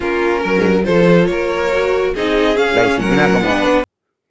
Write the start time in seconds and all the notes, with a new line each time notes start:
0.00 A#3 C#4 F4 A#4
0.40 F#3 A#4
0.83 F3 F4 A4 C5
1.26 A#3 A#4 C#5
1.72 F#4
2.14 C4 D#4 G#4 D#5
2.54 C#4 F5
2.99 F#3 A#4 F#5
3.41 B3 D4 B4